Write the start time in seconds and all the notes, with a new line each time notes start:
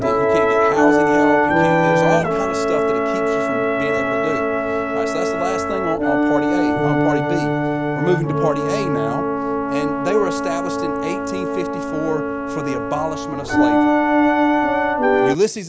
0.00 C#4 E4 A4 E5
0.73 D4 F#5
1.49 E3 B4 G5
2.23 A3 C#4 A4 E5
5.98 D4 F#5
6.76 D3
8.22 A3 C#4 E5
13.48 D4 F#5
14.62 C#4
14.97 B3 G4 G5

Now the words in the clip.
to, you can't get housing help. You can't. There's all kind of stuff that it keeps you from being able to do. All right, so that's the last thing on, on Party A. On Party B, we're moving to Party A now, and they were established in 1854 for the abolishment of slavery. Ulysses